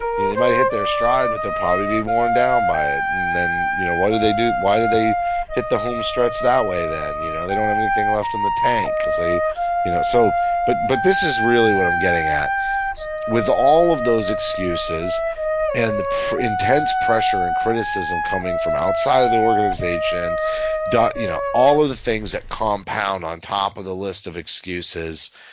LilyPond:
\new Staff \with { instrumentName = "flute" } { \time 4/4 \tempo 4 = 88 ais'8 c''8 d''4 dis''4 f''4 | g''2 f''2 | dis''2. g''4 | ais''4 dis''4 f''2 |
g''2. dis''4~ | dis''2 e''8 dis''8 cis''4 | fis''2 gis''4 e''4 | fis''4 dis''2 cis''4 | }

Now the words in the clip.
you know, they might hit their stride, but they'll probably be worn down by it. And then, you know, what do they do? Why did they hit the home stretch that way then? You know, they don't have anything left in the tank because they, you know, so, but, but this is really what I'm getting at. With all of those excuses and the pr- intense pressure and criticism coming from outside of the organization, you know, all of the things that compound on top of the list of excuses